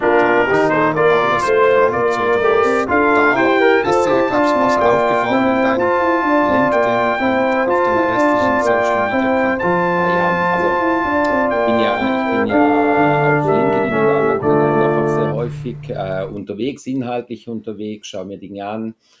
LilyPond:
<<
  \new Staff \with { instrumentName = "trumpet" } { \time 4/4 \tempo 4 = 125 ais'4. c''8 d''4 c''4 | d''2 f''4 g''4 | a''2 g''2 | a''2 g''2 |
a''2 g''2 | a''1 | g''2 f''2 | e''2 d''2 | }
  \new Staff \with { instrumentName = "horn" } { \time 4/4 f'4 g'8 a'8 ais'4 c''4 | ais'2 a'4 g'4 | c''4 d''2 c''4~ | c''4 d''2 c''4~ |
c''4 d''2 c''4~ | c''2. d''4~ | d''4 c''8 ais'8 a'2 | ais'4 a'8 g'8 f'2 | }
  \new Staff \with { instrumentName = "trombone" } { \time 4/4 d'4 dis'4 f'2~ | f'4 g'4 f'4 c''8 ais'8 | a'8 g'8 f'2 e'4 | f'2. e'4 |
f'2. e'4 | f'1~ | f'4 e'4 d'2~ | d'4 cis'4 a2 | }
  \new Staff \with { instrumentName = "tuba" } { \time 4/4 ais4 dis4 ais4 a4 | ais4 a8 c'8 d'4 e'4 | f'8 e'8 d'8 c'8 ais4 c'4 | f'8 e'8 d'8 c'8 ais4 c'4 |
f'8 e'8 d'8 c'8 ais4 c'4 | f2 f'8 e'8 d'8 c'8 | ais4 c'4 d'4 d4 | g4 a4 d2 | }
>>